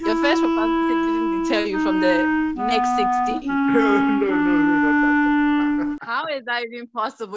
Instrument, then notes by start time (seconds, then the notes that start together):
clarinet
0.00 E4
1.69 D#4
2.54 B3
3.44 C#4
4.26 D4